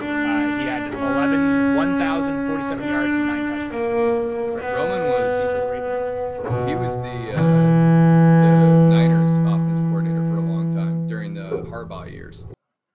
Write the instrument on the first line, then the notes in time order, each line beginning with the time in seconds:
double bass
0.00 D4
0.94 C#4
2.79 D4
3.70 A#3
4.60 B3
6.48 B2
7.36 E3